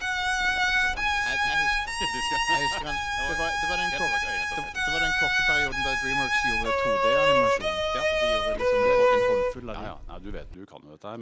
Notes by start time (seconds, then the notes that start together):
0.00 F#5
0.96 G#5
1.87 A#5
2.87 G#5
4.74 F#5
5.71 G#5
6.64 C#5
7.60 D#5
8.58 B4